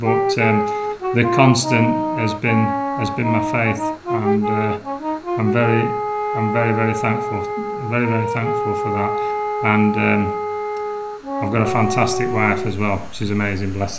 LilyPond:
\new Staff \with { instrumentName = "saxophone" } { \time 4/4 \tempo 4 = 150 g'4 gis'4. fis'8 f'4 | dis'2 cis'2 | dis'4 cis'8 dis'8 f'8 g'8 gis'4 | cis'8 dis'8 f'8 fis'8 gis'2~ |
gis'1 | ais'4 gis'2.~ | gis'1 | cis'4 fis'2. | }